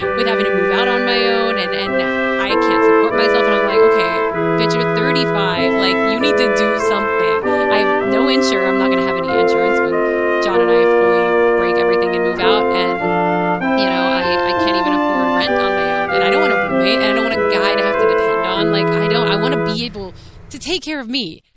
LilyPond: <<
  \new Staff \with { instrumentName = "trumpet" } { \time 4/4 \tempo 4 = 97 d''2. e''4 | c''4 d''4 c''4 b'4~ | b'4 e''4 d''4 c''4 | d''4 e''2 f''4 |
dis''4 d''2~ d''8 dis''8 | f''2 g''4 a''4~ | a''4 g''4 f''4 e''4~ | e''8 d''8 c''4 b'2 | }
  \new Staff \with { instrumentName = "clarinet" } { \time 4/4 b'2. c''4 | e'4 b'4 a'4 gis'4~ | gis'4 a'4 b'4 a'4 | g'2. f'4~ |
f'1~ | f'4 a'4 c''2 | d''2 b'4 c''4 | b'4. a'8 gis'2 | }
  \new Staff \with { instrumentName = "trombone" } { \time 4/4 g'1 | a'4 e'2.~ | e'1 | d'4 c'2.~ |
c'4 ais2. | c'4 d'4 e'4 f'4~ | f'4 g'2. | e'1 | }
  \new Staff \with { instrumentName = "tuba" } { \time 4/4 g2. c'4 | b8 a8 gis4 a4 e4~ | e4 c'4 gis4 a4 | b4 c'2 a4~ |
a4 ais2. | a4 f4 c'4 f'8 e'8 | d'8 c'8 b4 g4 c'4 | gis4 a4 e2 | }
>>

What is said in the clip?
with having to move out on my own and and I can't support myself and I'm like, okay, bitch, you're 35. Like, you need to do something. I have no insurance. I'm not going to have any insurance when John and I fully break everything and move out. And you know, I, I can't even afford rent on my own and I don't want a roommate and I don't want a guy to have to depend on. Like, I don't, I want to be able to take care of me.